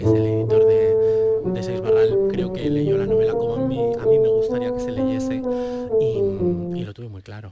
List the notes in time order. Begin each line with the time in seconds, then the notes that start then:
0.02 A2
0.47 A3
1.44 F#3
1.85 A3
2.09 G3
2.36 F#3
2.61 D3
2.85 G3
3.07 A3
3.32 A#3
3.55 C4
3.76 A#3
4.03 A3
4.49 B3
4.96 C4
5.42 B3
5.89 A3
6.14 G3
6.39 F3